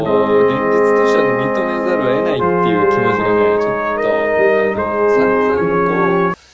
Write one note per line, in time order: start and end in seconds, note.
0.00 2.38 G#3
0.00 2.39 C4
0.00 3.95 G#4
0.00 2.39 D#5
2.39 2.78 F3
2.39 3.18 F4
2.39 3.57 C5
2.78 3.17 G3
3.18 4.36 G#3
3.18 5.54 D#4
3.57 3.97 C#5
3.95 4.74 A#4
3.95 4.76 D#5
4.37 4.75 G3
4.74 5.14 G#3
4.74 5.93 G#4
4.74 5.56 C5
5.14 5.54 C4
5.54 6.34 F3
5.54 6.33 C#4
5.54 6.34 C#5
5.93 6.32 G4